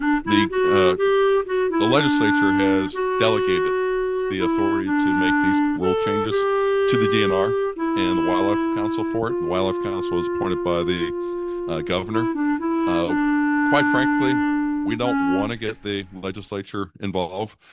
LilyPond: \new Staff \with { instrumentName = "clarinet" } { \time 4/4 \tempo 4 = 124 d'8 e'8 fis'4 g'4 fis'8 e'8 | d'2 fis'2~ | fis'4 e'4 d'2 | a'4 g'2. |
e'2. f'4~ | f'1~ | f'4 e'8 d'8 e'4 d'4~ | d'2. cis'4 | }